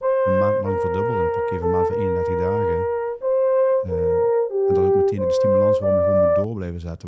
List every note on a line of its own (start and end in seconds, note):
0.01 0.65 C5
0.65 1.61 A#4
1.61 1.90 A4
1.90 3.19 A#4
3.21 3.85 C5
3.88 4.50 A#4
4.50 5.14 G4
5.17 5.81 C5
5.81 6.44 D5